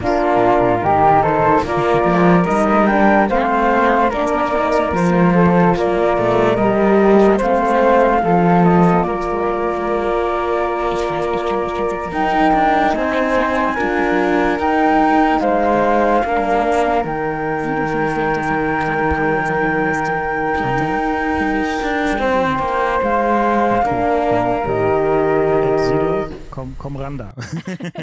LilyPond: <<
  \new Staff \with { instrumentName = "flute" } { \time 4/4 \tempo 4 = 73 ais'4. c''8 d''4 dis''8 g''8 | f''4 d''4 c''4 d''4 | dis''4 f''4. dis''8 d''4~ | d''2~ d''8. g''4 gis''16~ |
gis''4.~ gis''16 g''4 f''4~ f''16~ | f''8. g''2.~ g''16~ | g''1 | f''2 dis''2 | }
  \new Staff \with { instrumentName = "flute" } { \time 4/4 f'4 g'8 a'8 ais'2 | c''4 ais'4. a'8 ais'4~ | ais'4 c''4 a'4 ais'4~ | ais'2.~ ais'8. c''16~ |
c''8. ais'2 c''4 ais'16~ | ais'1~ | ais'2. c''4~ | c''4 ais'2. | }
  \new Staff \with { instrumentName = "horn" } { \time 4/4 d'4 dis'4 f'4 dis'8 d'8 | c'4 d'8 dis'8 f'2 | g'4 c'4 f'2~ | f'2~ f'8. dis'4~ dis'16~ |
dis'8. f'4 dis'2 d'16~ | d'8. dis'2.~ dis'16~ | dis'1~ | dis'4 d'4 g'2 | }
  \new Staff \with { instrumentName = "cello" } { \time 4/4 ais4 dis4 ais8 f8 g4 | a4 ais4 f4 ais8 a8 | g4 a4 f4 ais4~ | ais2~ ais8. dis'8 d'8 c'16~ |
c'8. d'4 dis'4 gis4 ais16~ | ais8. dis2.~ dis16~ | dis4 dis'4. d'8 c'8 ais8 | gis4 ais4 dis2 | }
>>